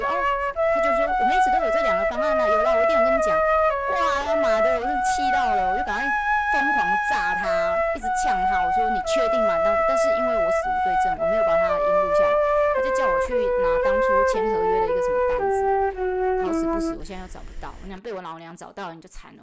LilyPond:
\new Staff \with { instrumentName = "flute" } { \time 4/4 \tempo 4 = 113 cis''4 e''4 fis''4 e''4 | dis''4 e''4 dis''4 cis''4 | e''4 fis''2 gis''4~ | gis''2 e''4 fis''4~ |
fis''4 e''2. | fis''4 e''4 d''2 | c''4 b'4 c''4 a'4 | b'4 g'4 fis'4 e'4 | }